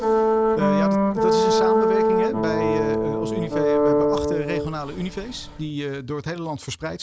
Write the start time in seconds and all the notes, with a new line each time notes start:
0.00 A3
0.57 G3
1.14 A3
2.30 A2
3.49 D3